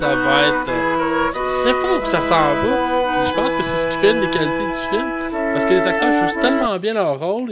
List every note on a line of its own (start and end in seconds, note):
0.00 0.65 B3
0.00 0.64 D#4
0.00 0.65 F#4
0.00 0.99 B4
0.65 1.32 E3
0.65 1.33 E4
0.65 0.98 G#4
0.98 1.31 A#4
0.98 1.33 C#5
1.32 1.99 B3
1.32 2.00 F#4
1.32 5.31 B4
1.32 1.99 D#5
2.00 2.64 G#3
2.00 3.02 E4
2.00 2.66 E5
2.64 3.31 B3
2.64 3.31 F#5
3.02 3.33 D#4
3.31 4.66 E3
3.31 6.00 E4
3.31 5.31 G#5
4.67 5.32 E4
5.31 5.98 C#4
5.31 6.65 A4
5.31 5.98 E5
5.98 6.31 D4
5.98 6.31 F#5
6.31 6.66 C#4
6.31 6.64 E4
6.31 6.66 E5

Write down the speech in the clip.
ça va être. euh, tu tu sais pas où que ça s'en va. Puis je pense que c'est ce qui fait une des qualités du film. Parce que les acteurs jouent tellement bien leur rôle.